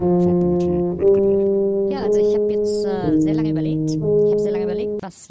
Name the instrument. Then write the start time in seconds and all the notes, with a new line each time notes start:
tuba
0.00 F3
1.00 G3
2.00 G#3
3.03 D#3
4.00 G#3